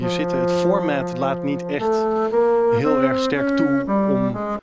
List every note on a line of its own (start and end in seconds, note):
0.00 1.79 F3
1.79 2.30 A3
2.31 2.82 A#3
2.82 3.33 C4
3.34 3.85 C#4
3.86 4.32 G3
4.32 4.58 G#3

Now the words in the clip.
hier zitten. Het format laat niet echt heel erg sterk toe om